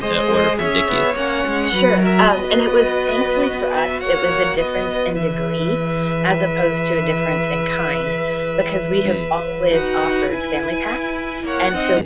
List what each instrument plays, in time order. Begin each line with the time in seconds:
0.00 cello G#3, viola G#4, violin C5 D#5
0.57 cello C#4, violin C#5 E5
0.87 cello B3
1.15 cello A#3, viola C#4, violin F#5
1.46 cello G#3
1.72 cello F#3, viola F#4, violin B4
1.99 violin A#4 E5
2.29 cello B3, violin B4 D#5
3.76 violin E5
4.00 cello A#3, violin C#5 F#5
4.57 cello B3, violin B4 D#5
5.14 cello E3, viola G#4, violin E5
9.71 cello D#4, viola F#4, violin F#5
10.29 viola E4, cello E4, violin G#5
11.43 cello A#3, violin C#5 F#5
11.72 cello C4, viola D#4, violin D#5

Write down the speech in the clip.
to order from Dickey's. Sure. Um, and it was thankfully for us, it was a difference in degree as opposed to a difference in kind because we have mm. always offered family packs. And so mm-hmm.